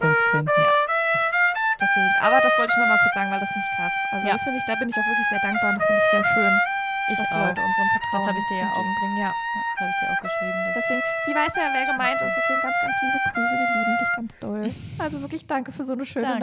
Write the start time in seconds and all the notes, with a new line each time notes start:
0.00 A#4
0.46 D5
0.87 E5
1.32 F5
1.54 A5
1.79 G5
2.22 D#5
2.67 F5
3.12 G5
4.91 G#5
5.34 G5
5.54 F5
5.79 D#5
6.23 F5
6.65 G5
7.55 A5
8.01 A#5
9.76 G5
10.23 E5
11.53 G5
12.02 E5
12.66 F5
12.88 G5
13.34 F5